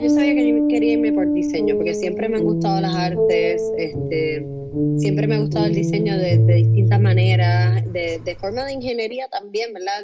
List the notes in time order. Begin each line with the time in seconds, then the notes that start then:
0.00 D4
1.57 G#3
2.37 E3
3.14 A3
3.94 C#3
4.72 D3
5.52 E3
6.29 A2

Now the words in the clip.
Yo sabía que yo quería irme por diseño, porque siempre me han gustado las artes, este, siempre me ha gustado el diseño de, distintas maneras, de, forma de ingeniería también, ¿verdad?